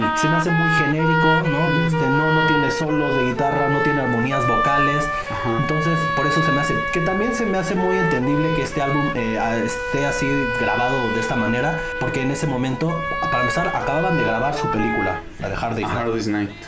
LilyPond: \new Staff \with { instrumentName = "oboe" } { \time 4/4 \tempo 4 = 126 dis'4 gis'4 ais'4 b'4 | ais'2 b'4 a'4~ | a'4 d''2 cis''4~ | cis''1~ |
cis''16 a'4 b'4 cis''4 b'8.~ | b'1~ | b'2. cis''4~ | cis''4 b'4. a'8 gis'4 | }